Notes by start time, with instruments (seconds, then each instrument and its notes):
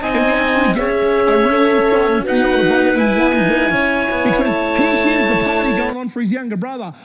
0.00 cello C4, horn D#4, clarinet D#5, oboe G#5
0.75 cello C#4, horn G#4, clarinet C#5, oboe E5
1.50 horn A4
2.20 cello D#4, horn F#4, clarinet B4
2.27 oboe F#5
2.95 cello E4, horn E4, oboe G#5
3.34 cello D#4
3.70 cello C#4, clarinet C#5
4.10 cello B3
4.44 cello A3, oboe A5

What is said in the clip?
And we actually get a real insight into the older brother in one verse because he hears the party going on for his younger brother.